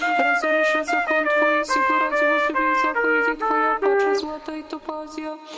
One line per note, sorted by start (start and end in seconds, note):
0.00 0.41 F5
0.41 0.84 D#5
0.87 1.06 F5
1.06 1.24 D#5
1.24 1.66 D5
1.68 2.10 C5
2.10 2.53 D5
2.53 2.94 C5
2.94 3.37 A#4
3.40 3.81 A4
3.81 4.24 G4